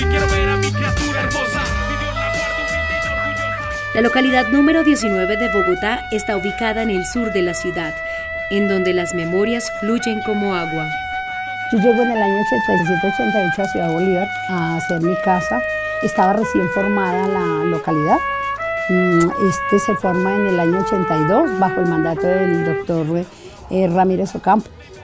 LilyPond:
\new Staff \with { instrumentName = "trumpet" } { \time 4/4 \tempo 4 = 84 g'4 d''2 e''4~ | e''4 d''2 e''4 | fis''2 e''2~ | e''2 fis''2~ |
fis''8 g''8 a''4 g''4 fis''4~ | fis''4 dis''2 b'4 | gis'4 cis''4 e''4 cis''4 | b'4 a'4 fis'4 g'4 | }